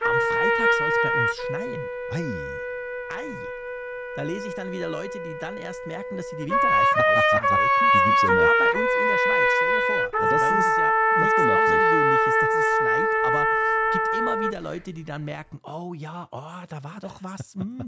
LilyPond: \new Staff \with { instrumentName = "trumpet" } { \time 4/4 \tempo 4 = 132 ais'2. b'4~ | b'1~ | b'1~ | b'2~ b'16 cis''4 dis''8.~ |
dis''16 cis''2 ais'4 b'8.~ | b'2~ b'16 a'4.~ a'16~ | a'1~ | a'1 | }